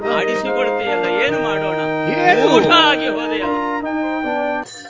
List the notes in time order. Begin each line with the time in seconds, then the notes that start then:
0.00 G3 D#4 A#4 D#5
0.42 G#3 C5 F5
0.83 A#3 D4 A#4
1.27 D#3 D#4 G5
2.56 D#4
3.17 G#5
3.41 D4 F4 A#5
3.81 D#4 G5
4.01 C5
4.23 B3 D4 D5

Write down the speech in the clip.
ಆಡಿಸಿಕೊಳ್ತೀಯಲ್ಲ ಏನು ಮಾಡೋಣ? ಊಟ ಆಗಿ ಹೋದೆಯಲ್ಲ.